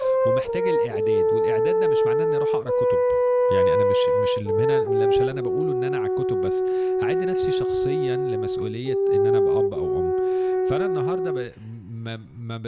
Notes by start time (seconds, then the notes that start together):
0.00 C5
0.45 A#4
0.90 A4
2.65 B4
4.45 A4
4.85 G4
5.30 F#4
8.84 G4
9.72 F#4